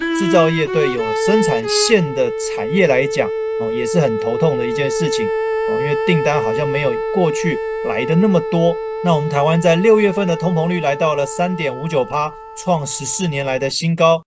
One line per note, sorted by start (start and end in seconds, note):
0.00 0.64 E4
0.66 0.97 F#4
0.97 1.62 A4
1.62 1.95 G#4
1.96 13.70 A4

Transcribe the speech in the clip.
制造业对有生产线的产业来讲哦，也是很头痛的一件事情哦，因为订单好像没有过去。来的那么多，那我们台湾在六月份的通膨率来到了三点五九趴，创十四年来的新高。